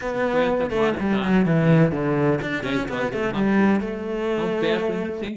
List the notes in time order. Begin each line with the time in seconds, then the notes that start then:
0.01 B3
0.70 A3
0.99 G3
1.22 F#3
1.45 E3
1.91 D3
2.41 D4
2.63 C#4
2.88 B3
3.12 A3
3.34 G3
3.80 A3